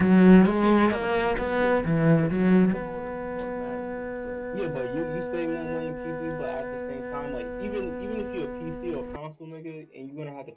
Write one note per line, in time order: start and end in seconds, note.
0.00 0.45 F#3
0.45 0.91 G#3
0.91 1.36 A#3
1.38 1.84 B3
1.84 2.30 E3
2.30 2.73 F#3
2.73 9.14 B3